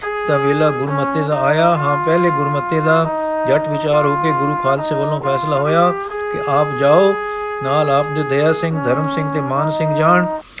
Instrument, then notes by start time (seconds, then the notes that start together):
trombone
0.02 G#4
0.87 C#4
1.30 D#4
1.74 F4
3.03 D#4
3.92 F4
4.77 D#4
5.22 F4
5.65 G4
6.09 G#4
8.70 C#4
9.55 D#4